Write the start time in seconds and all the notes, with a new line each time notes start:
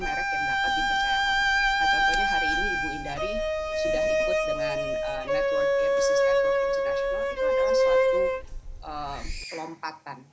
0.00 G5
3.16 D#5
5.27 C#5
7.36 C5